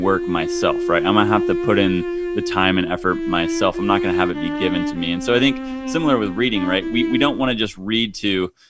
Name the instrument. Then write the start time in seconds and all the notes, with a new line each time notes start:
viola
0.00 F4
3.08 E4
3.74 F4
4.34 D4
4.95 C4
6.54 D4
6.80 E4